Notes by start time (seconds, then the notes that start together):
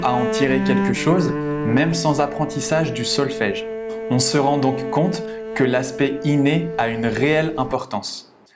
0.00 A3
0.48 G3
0.94 D3
1.90 A3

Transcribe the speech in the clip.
à en tirer quelque chose, même sans apprentissage du solfège. On se rend donc compte que l'aspect inné a une réelle importance.